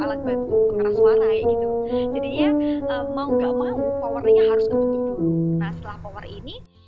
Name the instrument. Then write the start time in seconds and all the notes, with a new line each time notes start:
tuba
0.00 C#4
0.23 B3
0.49 A3
0.71 G#3
0.95 A3
1.42 A#3
1.89 B3
2.11 C#4
2.36 D4
2.80 C#4
3.28 B3
3.75 C#4
4.23 A3
4.70 B3
5.17 E3